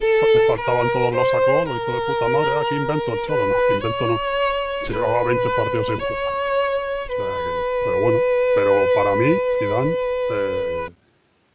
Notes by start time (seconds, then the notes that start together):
0.00 A4
0.57 A#4
1.12 C5
1.65 A#4
3.28 B4
3.80 C#5
4.92 B4
5.99 C#5
7.08 B4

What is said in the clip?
le faltaban todos, lo sacó, lo hizo de puta madre. Aquí invento el Cholo, no, invento no. Se llevaba 20 partidos sin jugar. O sea que, pero bueno, pero para mí, Zidane, eh,